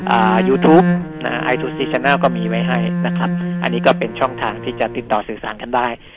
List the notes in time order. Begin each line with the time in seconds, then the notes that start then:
0.00 F#3
0.53 F3
1.01 D#3
2.03 F3
4.05 A#2